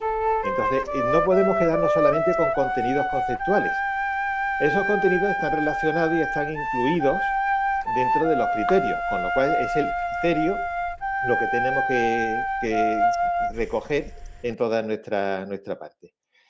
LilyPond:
\new Staff \with { instrumentName = "flute" } { \time 4/4 \tempo 4 = 142 a'4 c''4 d''4 e''4 | d''4 e''4 fis''2 | g''1~ | g''2.~ g''8 a''8~ |
a''8 g''2 a''4 f''8~ | f''1~ | f''2 g''2~ | g''2 f''2 | }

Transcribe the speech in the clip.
Entonces, eh, no podemos quedarnos solamente con contenidos conceptuales. Esos contenidos están relacionados y están incluidos dentro de los criterios, con lo cual es el criterio lo que tenemos que, recoger en toda nuestra, nuestra parte.